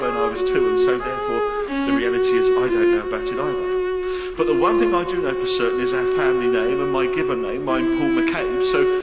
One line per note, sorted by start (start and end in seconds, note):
0.00 0.33 G#4
0.35 0.99 F#4
0.99 1.66 G#4
1.67 2.00 C#4
2.00 2.66 F#4
2.69 3.00 F4
3.00 4.33 F#4
4.37 5.02 F4
5.02 7.68 F#4
7.68 8.34 E4
8.38 9.01 F#4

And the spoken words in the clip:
when I was two, and so therefore the reality is I don't know about it either. But the one thing I do know for certain is our family name and my given name. I'm Paul McCabe. So